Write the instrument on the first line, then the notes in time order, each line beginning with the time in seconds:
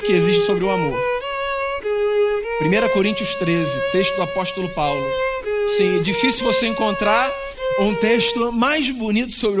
violin
0.00 G#4
0.62 A#4
0.90 B4
1.21 C#5
1.82 G#4
2.43 A#4
2.72 C5
3.02 C#5
4.82 C5
5.44 G#4
6.06 A#4
6.38 C5
6.63 C#5
7.57 C5
7.87 A#4